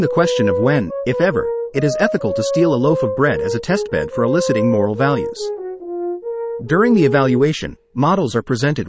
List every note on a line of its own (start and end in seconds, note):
0.00 0.86 B4
0.86 1.08 C#5
1.09 1.30 B4
1.30 1.72 A#4
1.74 2.17 D#5
2.17 2.79 C#5
2.79 3.22 C5
3.23 3.65 A#4
3.67 3.88 G#4
3.88 4.10 A#4
4.10 4.94 C5
4.94 5.36 A#4
5.36 5.57 G#4
5.57 5.78 F#4
5.80 6.22 F4
6.22 6.65 A#4
6.66 7.52 G#4